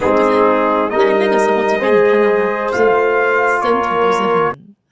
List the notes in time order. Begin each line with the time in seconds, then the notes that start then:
0.00 G#3 C4 D#4 G#4
0.89 G3 D#4 A#4 D#5
1.78 G#3 G#4 C5
2.71 A3 F4 F5
3.61 A#3 A#4 C#5